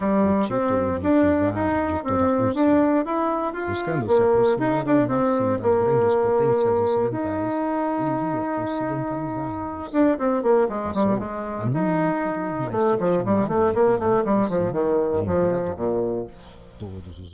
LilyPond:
\new Staff \with { instrumentName = "bassoon" } { \time 4/4 \tempo 4 = 118 g4 c'4 d'4 dis'4 | c'4 d'4 e'4 f'4 | ais4 dis'8 d'8 c'4 ais4~ | ais2 dis'2~ |
dis'2.~ dis'8 d'8 | c'8 ais8 gis8 g8 gis4 dis'4~ | dis'4 a8 f8 g8 a8 ais8 a8 | g8 f8 dis4 f4 ais,4 | }